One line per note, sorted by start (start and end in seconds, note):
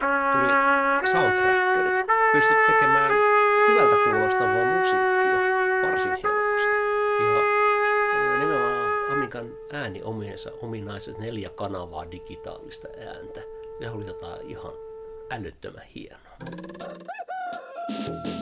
0.01 1.02 C#4
1.02 2.05 F#4
2.08 3.08 A4
3.08 4.12 G#4
4.12 6.19 F#4
6.24 9.29 G#4
9.29 15.49 A4